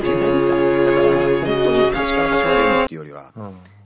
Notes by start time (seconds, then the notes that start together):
0.00 C#3 F4 G#4 C#5
1.45 F#4 D#5
1.92 C#4 G#4 C#5 F5
2.43 C4